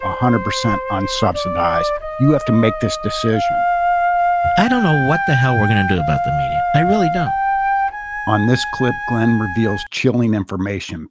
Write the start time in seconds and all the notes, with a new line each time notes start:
0.00 C5
1.33 D5
2.00 D#5
3.31 F5
4.64 G5
5.96 F5
7.24 G5
7.90 G#5